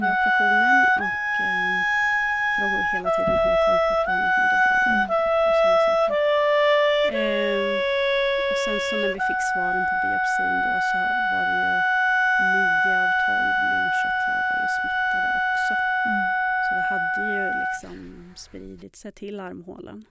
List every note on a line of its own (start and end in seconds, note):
0.00 0.99 F#5
0.99 3.02 G#5
3.04 4.05 E5
4.05 5.07 F#5
5.08 6.09 E5
6.09 7.11 D5
7.12 9.16 C#5
9.17 17.82 F#5